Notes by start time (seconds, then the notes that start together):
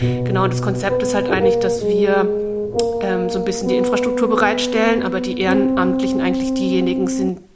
0.00 B2
0.88 B3
1.39 A#3
1.79 G#3
2.74 A#3
3.64 B3
5.46 C4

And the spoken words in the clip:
genau, das Konzept ist halt eigentlich, dass wir ähm, so ein bisschen die Infrastruktur bereitstellen, aber die Ehrenamtlichen eigentlich diejenigen sind,